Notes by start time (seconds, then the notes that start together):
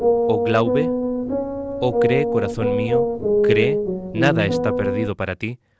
0.00 A#3
0.64 B3
1.29 C#4
1.91 A#3
2.60 B3
2.87 A#3
3.22 G#3
3.85 F#3
4.14 E3
4.47 B3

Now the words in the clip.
O Glaube, O cree, corazón mío, cree, nada está perdido para ti,